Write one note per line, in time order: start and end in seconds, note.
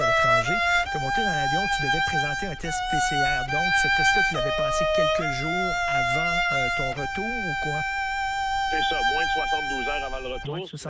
0.00 0.43 E5
0.44 0.85 F5
0.85 2.59 G5
2.64 3.47 F#5
3.47 4.34 G5
4.34 5.21 D#5
5.21 6.94 F5
6.96 10.44 G5